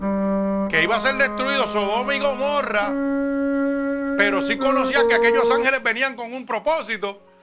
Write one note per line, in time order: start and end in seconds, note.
0.00 0.71 G3
0.71 2.80 G#3
2.80 4.57 C#4
4.57 4.93 C4
4.94 5.65 A#3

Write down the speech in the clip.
que iba a ser destruido Sodoma y Gomorra, pero sí conocía que aquellos ángeles venían con un propósito,